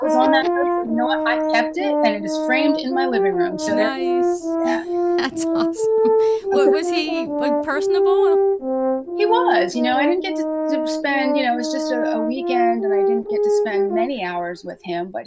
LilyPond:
\new Staff \with { instrumentName = "horn" } { \time 4/4 \tempo 4 = 136 dis'4 f'4 dis'2 | d'4 dis'4. f'8 g'8 f'8 | dis'4 f'4 e'4 f'4 | e'4 a'4. g'4 f'8 |
e'8 d'4 g'2 c'8~ | c'8 f'4. dis'8 d'8 dis'4~ | dis'4 d'4 dis'2 | f'4 g'4 gis'4 g'8 f'8 | }